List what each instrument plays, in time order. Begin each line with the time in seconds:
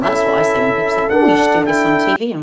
0.00 tuba C#4, trombone E4, horn A4, trumpet E5
1.09 tuba D4, trombone D4, trumpet F#5
1.65 trombone E4, trumpet G5